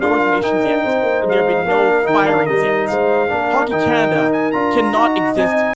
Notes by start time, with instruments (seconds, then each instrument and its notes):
0.00 tuba D4, trombone F4, horn A#4, trumpet F5
0.42 tuba D#4, trombone D#4, trumpet G5
0.63 tuba D4
0.84 tuba C4, horn C5
1.02 tuba A#3
1.22 tuba G#3
1.28 trumpet F5
1.64 tuba A#3, trombone D4, horn A#4
2.03 tuba D#3, trombone D#4, trumpet G5
2.26 trombone D4, trumpet F5
2.46 tuba G3, trombone D#4, trumpet D#5
2.87 tuba G#3, horn C5, trumpet F5
3.28 tuba A#3, trombone D4, horn A#4
3.70 tuba D#3, trombone D#4, trumpet G5
4.11 tuba D#4
4.32 trumpet G#5
4.51 tuba D4, trombone F4, trumpet A#5
4.93 tuba D#4, trombone F#4, horn D#5
5.35 tuba C4, trombone D#4, trumpet G#5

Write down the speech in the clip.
no resignations yet, that there have been no firings yet. Hockey Canada cannot exist